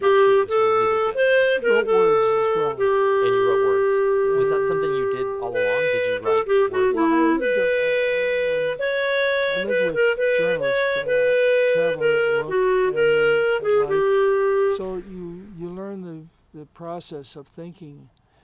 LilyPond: \new Staff \with { instrumentName = "clarinet" } { \time 4/4 \tempo 4 = 130 g'4 a'4. c''4 ais'8 | a'2 g'2~ | g'1 | b'4. a'8 g'8 fis'8 e'4 |
b'2. cis''4~ | cis''4 b'8 ais'8 b'4 cis''4 | b'2 ais'4 fis'4 | ais'4. gis'8 g'2 | }